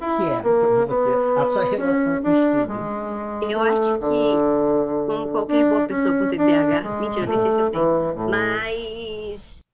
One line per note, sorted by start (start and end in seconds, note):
0.00 0.42 E4
0.42 0.87 A#3
0.88 1.77 B3
1.77 2.21 C#4
2.23 2.67 D4
2.67 3.53 G#3
3.53 3.98 A3
4.00 5.45 D3
5.47 5.89 D4
5.89 6.33 C#4
6.37 6.82 D4
6.82 7.25 G#3
7.25 7.70 A3
7.72 8.14 E3
8.14 8.59 A2